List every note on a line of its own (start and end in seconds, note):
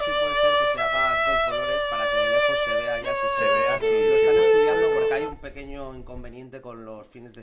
0.00 0.76 D5
0.77 1.50 E5
1.50 3.02 D5
3.04 3.80 C#5
3.80 5.32 A4